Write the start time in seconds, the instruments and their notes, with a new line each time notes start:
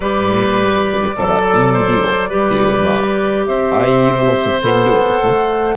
0.00 bassoon G3, clarinet G4, oboe B4, flute D5
1.17 bassoon F#3, oboe A4, clarinet A4
1.73 oboe C5
2.29 bassoon G3, clarinet G4, oboe B4
3.45 bassoon C4, oboe C5, flute E5
4.61 bassoon B3, clarinet A4, flute F#5
5.21 bassoon A3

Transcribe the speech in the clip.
うんそ。れからインディゴっていう、まあ、藍色のそ染料ですね。